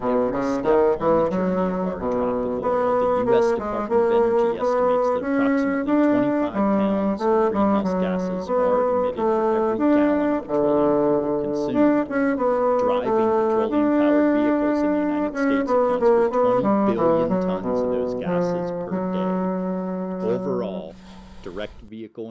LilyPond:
\new Staff \with { instrumentName = "bassoon" } { \time 4/4 \tempo 4 = 92 b,8 cis8 dis8 e8 fis4 b,4 | b4 ais8 gis8 ais4 b4 | cis'4 d'4 g4 a8 g8 | fis4 b4 a4 d'4 |
d2 d'8 cis'8 b4 | a4 d'2~ d'8 cis'8 | b8 ais8 b8 g8 e8 fis8 b,4 | f4 fis2. | }